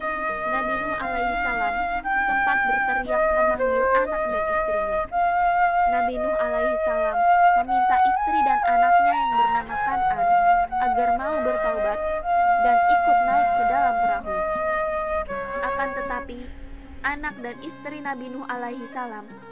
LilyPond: \new Staff \with { instrumentName = "flute" } { \time 4/4 \tempo 4 = 118 dis''2 f''2 | g''2 dis''4 c''4 | dis''2 f''2 | dis''2 f''4 fis''4 |
gis''4 f''4 ais''4 gis''8 fis''8 | f''4 fis''8 f''8 dis''2 | f''1 | dis''2 cis''2 | }